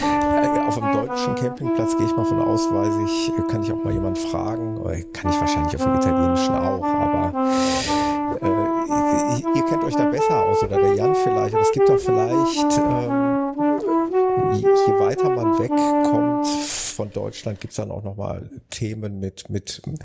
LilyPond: \new Staff \with { instrumentName = "saxophone" } { \time 4/4 \tempo 4 = 115 d'4. cis'8 b4 e'4~ | e'1~ | e'2 d'4 c'4~ | c'4 d'4 c'4 d'4 |
e'4 d'4 e'4 d'8 a'8~ | a'8 g'8 fis'4 a'8 g'8 fis'8 e'8 | d'4 cis'4 d'8 e'8 fis'4 | g'4 fis'8 e'8 d'2 | }